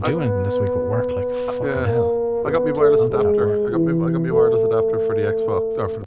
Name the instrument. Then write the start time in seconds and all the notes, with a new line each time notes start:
tuba
0.02 B3
1.84 A#3
2.47 B3
2.78 A3
3.11 G#3
3.71 E3
4.30 A3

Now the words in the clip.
do anything this week but work. Like fucking Yeah. hell. I got my wireless adapter. I got my I got my wireless adapter for the Xbox or for the